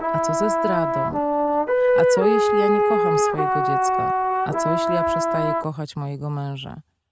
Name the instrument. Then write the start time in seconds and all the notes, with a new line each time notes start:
trombone
0.00 E4
1.12 D4
1.67 B4
2.20 G#4
3.37 F#4
4.52 E4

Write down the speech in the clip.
A co ze zdradą? A co jeśli ja nie kocham swojego dziecka? A co jeśli ja przestaję kochać mojego męża?